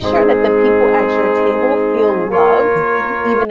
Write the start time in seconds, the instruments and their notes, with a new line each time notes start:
0.00 tuba G#3, trombone C4, horn D#4, trumpet G#4
2.28 tuba A#3, trombone F4, horn A#4, trumpet C#5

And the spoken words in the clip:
sure that the people at your table feel loved, Mhm. even